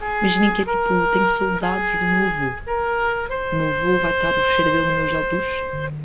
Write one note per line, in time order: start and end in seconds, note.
0.00 0.66 G#4
0.66 1.61 A#4
1.61 2.60 G#4
2.66 3.29 A#4
3.29 5.90 C5